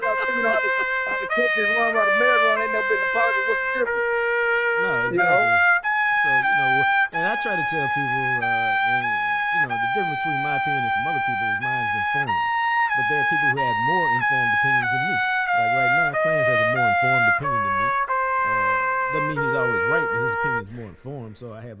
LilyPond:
\new Staff \with { instrumentName = "trumpet" } { \time 4/4 \tempo 4 = 93 c''2 dis''4 d''4 | c''2 ais'2 | f''4 gis''4 g''4 gis''4~ | gis''4 g''4 gis''4 g''4~ |
g''2 gis''4 ais''4 | gis''4 ais''4 gis''4 fis''4 | f''4 dis''4 f''4 cis''4 | c''2 ais'2 | }